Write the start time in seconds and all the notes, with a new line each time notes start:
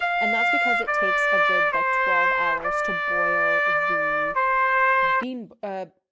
0.00 F5
0.87 D5
1.72 C5
2.63 D5
4.35 C5